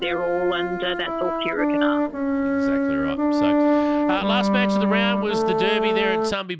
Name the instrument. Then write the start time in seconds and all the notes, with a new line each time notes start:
bassoon
0.00 F4
1.04 E4
1.56 D4
2.12 C#4
3.16 D4
4.20 G3
5.27 A3